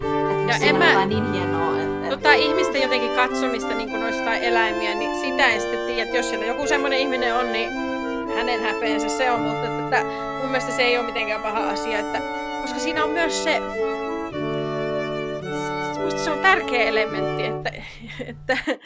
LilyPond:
<<
  \new Staff \with { instrumentName = "violin" } { \time 4/4 \tempo 4 = 109 a'8 g'8 a'4 g'2 | c''4 d''4 e''8 f''8 g''4 | a''2 g''2 | f''8 g''2~ g''8 a''4 |
f''2 e''2~ | e''4 fis''2. | e''2 d''2 | fis''4 e''4. d''4. | }
  \new Staff \with { instrumentName = "clarinet" } { \time 4/4 g'4 fis'4 d'2 | a'4 g'2 c''4~ | c''4 d''2 c''4~ | c''4 d''4 c''8 ais'8 a'4~ |
a'1~ | a'2. b'4~ | b'4 a'8 e'8 fis'2 | a'4 b'4 a'2 | }
  \new Staff \with { instrumentName = "saxophone" } { \time 4/4 d'4 c'4 b2 | e'4 d'4 c'8 d'8 e'4 | f'2. e'4 | f'2 e'2 |
d'2 cis'2~ | cis'4 d'2.~ | d'4 cis'4 a2 | d'2 cis'4 fis'4 | }
  \new Staff \with { instrumentName = "tuba" } { \time 4/4 d2 g,4 g4 | a4 b4 c'2 | f'8 e'8 d'8 c'8 ais2 | a4 ais4 c'4 cis'4 |
d'4 d4 a2~ | a4 d'4 cis'4 b8 a8 | g4 a4 d2 | fis4 g4 a4 d4 | }
>>